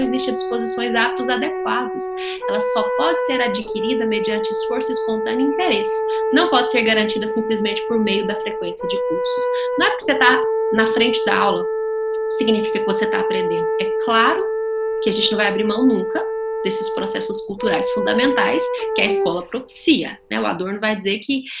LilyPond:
\new Staff \with { instrumentName = "horn" } { \time 4/4 \tempo 4 = 99 fis'1 | b'2 a'2~ | a'1~ | a'2~ a'8 b'4.~ |
b'8 a'2.~ a'8~ | a'1~ | a'1~ | a'4 b'2 a'8 g'8 | }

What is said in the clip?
existe disposições aptos adequados. Ela só pode ser adquirida mediante esforço espontâneo e interesse. Não pode ser garantida simplesmente por meio da frequência de cursos. Não é porque você está na frente da aula, significa que você está aprendendo. É claro que a gente não vai abrir mão nunca desses processos culturais fundamentais que a escola propicia. Né? O Adorno vai dizer que